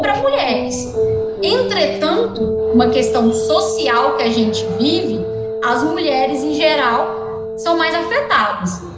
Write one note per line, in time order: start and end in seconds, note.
0.00 0.46 C#4
0.46 0.93 B3
0.93 1.37 A3
1.37 2.31 G3
2.35 8.40 A3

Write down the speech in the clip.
para mulheres. Entretanto, uma questão social que a gente vive, as mulheres em geral são mais afetadas